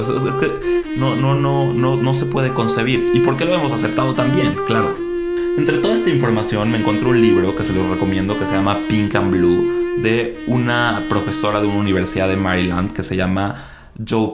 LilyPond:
\new Staff \with { instrumentName = "viola" } { \time 4/4 \tempo 4 = 145 g'4. f'8 dis'4 f'4~ | f'2 g'4 f'4 | dis'2 d'4 g'4 | f'1 |
dis'4 f'4 dis'2 | d'4 dis'4 f'2~ | f'4 dis'2.~ | dis'1 | }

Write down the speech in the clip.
Es, que no, no, no, no, no se puede concebir. ¿Y por qué lo hemos aceptado también? Claro. Entre toda esta información me encontré un libro que se los recomiendo que se llama Pink and Blue de una profesora de una universidad de Maryland que se llama Joe